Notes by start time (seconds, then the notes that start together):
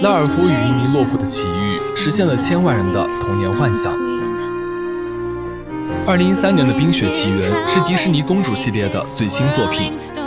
0.00 C#4
1.32 G#4
2.18 C#4
2.62 F4
5.65 D#4
6.11 C#4
7.00 A#4
7.42 G#4
7.62 F#4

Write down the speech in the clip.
拉尔夫与一名落魄的奇遇，实现了千万人的童年幻想。二零一三年的《冰雪奇缘》是迪士尼公主系列的最新作品。